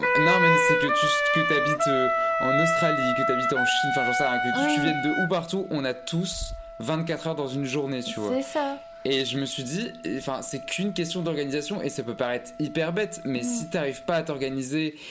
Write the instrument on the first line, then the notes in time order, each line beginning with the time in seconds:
trumpet
0.02 B4
0.88 D5
1.78 E5
3.55 F#5
5.31 E5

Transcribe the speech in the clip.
Non, mais c'est que tu que habites en Australie, que tu habites en Chine, enfin, j'en sais rien, que tu viennes de où partout, on a tous 24 heures dans une journée, tu vois. C'est ça. Et je me suis dit, enfin, c'est qu'une question d'organisation et ça peut paraître hyper bête, mais Mm. si t'arrives pas à t'organiser